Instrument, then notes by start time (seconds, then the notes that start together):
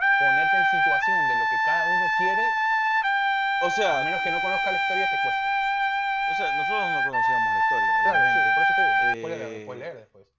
trumpet
0.00 G5
1.01 A5
3.03 G5
7.12 A5
8.13 G5